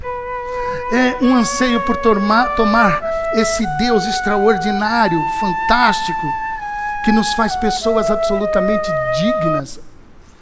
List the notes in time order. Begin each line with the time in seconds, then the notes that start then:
0.02 B4
1.21 C#5
2.39 D5
3.01 E5
3.61 F#5
4.82 A5
6.59 G#5
7.48 F#5
7.81 E5
8.40 D#5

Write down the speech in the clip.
é um anseio por tomar, tomar esse Deus extraordinário, fantástico, que nos faz pessoas absolutamente dignas,